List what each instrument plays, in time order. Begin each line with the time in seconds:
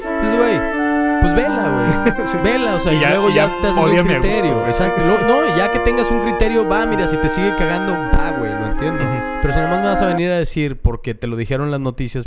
0.00 bassoon C#4, clarinet E4, oboe A4, flute E5
0.70 bassoon D4, clarinet D4, flute F#5
1.40 bassoon G3, flute G5
1.46 oboe A#4
2.13 bassoon C4, clarinet E4, oboe C5
2.86 bassoon F4, clarinet F4, flute A5
3.58 bassoon F3
4.26 bassoon A#3, oboe D5, flute F5
5.00 clarinet A#4
5.71 clarinet F4
5.88 flute G#5
6.40 clarinet D#4, oboe A#4, flute G5
6.61 bassoon D#3
7.33 bassoon D#4
8.03 bassoon C#4
8.73 bassoon C4, oboe G#4, flute G#5
9.45 bassoon C#4, clarinet C#4, flute F5
9.82 bassoon C4, clarinet D#4